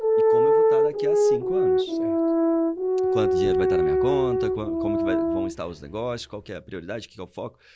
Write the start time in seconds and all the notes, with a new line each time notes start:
0.00 A4
0.93 G#4
1.40 F#4
1.87 E4
2.76 F#4
4.62 E4